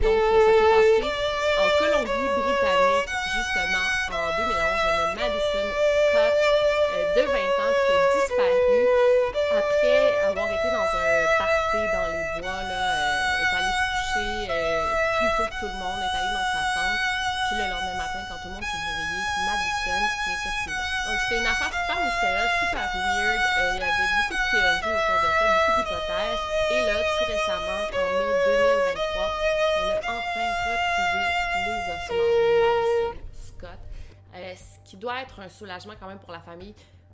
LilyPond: \new Staff \with { instrumentName = "violin" } { \time 4/4 \tempo 4 = 58 a'4 d''4 cis''4 fis''4 | e''4 d''2 cis''4 | b'4 d''4 e''2 | fis''2 e''4 fis''4~ |
fis''2 gis''2 | fis''4 f''4 fis''4 gis''8 fis''8 | e''4 dis''2 cis''4 | dis''4 f''2 ais'4 | }